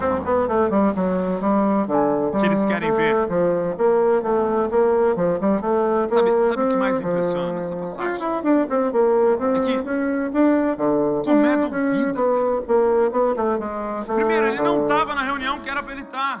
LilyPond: \new Staff \with { instrumentName = "bassoon" } { \time 4/4 \tempo 4 = 128 c'8 b8 a8 g8 fis4 g4 | d4 g4 a4 f4 | ais4 a4 ais4 f8 g8 | a4 ais4 c'4 f4~ |
f4 f'8 e'8 d'8 c'8 ais4 | c'4 cis'4 d'4 d4 | d'4 cis'4 b4 ais4 | b8 a8 gis4 a4 d4 | }